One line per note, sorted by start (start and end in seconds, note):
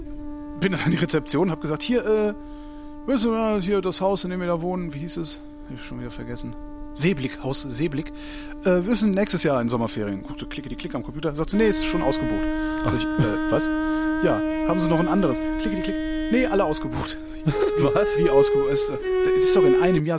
0.00 11.50 D4
11.53 17.50 D#4
17.50 19.00 G#4
19.01 20.00 F#4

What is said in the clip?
bin dann an die Rezeption, habe gesagt, hier, äh, wissen wir, hier das Haus, in dem wir da wohnen, wie hieß es? Ich hab schon wieder vergessen. Seeblick, Haus Seeblick. Äh, wir sind nächstes Jahr in Sommerferien. Guckte, klicke die Klick am Computer. Sagt sie, nee, ist schon ausgebucht. Sag ich, äh, was? Ja, haben Sie noch ein anderes? Klicke die Klick. Nee, alle ausgebucht. Was? Wie ausgebucht? Es ist, äh, es ist doch in einem Jahr.